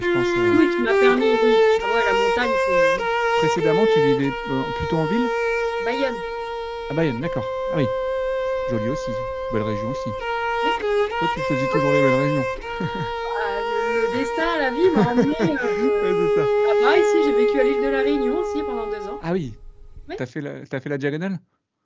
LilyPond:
\new Staff \with { instrumentName = "violin" } { \time 4/4 \tempo 4 = 100 f'4. g'8 a'4 ais'4 | c''4 ais'4 a'4 ais'4~ | ais'1 | c''1~ |
c''4 ais'4 gis'8 ais'8 c''4~ | c''4 ais'2.~ | ais'2 gis'2~ | gis'1 | }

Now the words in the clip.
je pense. Euh, oui, qui m'a permis, oui. Ah ouais, la montagne, c'est. Précédemment, tu vivais euh, plutôt en ville? Bayonne. Ah, Bayonne, d'accord. Ah oui. Joli aussi. Belle région aussi. Oui. Toi, tu choisis toujours les belles régions. Le destin, la vie m'a emmené. Euh, c'est ça. Là-bas, ici, j'ai vécu à l'île de la Réunion aussi pendant deux ans. Ah oui. Tu as, fait la, as fait la diagonale?